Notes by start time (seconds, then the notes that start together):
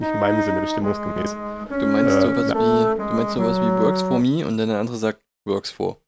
0.00 D#4
0.82 G#3
1.69 C#4
2.53 A3
2.98 G#3
3.37 F#3